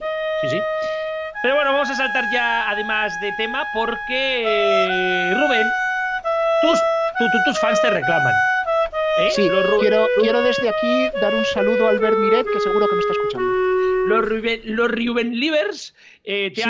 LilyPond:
\new Staff \with { instrumentName = "clarinet" } { \time 4/4 \tempo 4 = 135 dis''2. gis''4~ | gis''1~ | gis''2 e''4 fis''4~ | fis''2 e''2 |
fis''4 dis''4 fis''4. e''8 | dis''4 cis''4 b'4 cis''4 | dis''4 cis''4 b'4 a'4 | gis'2 fis'2 | }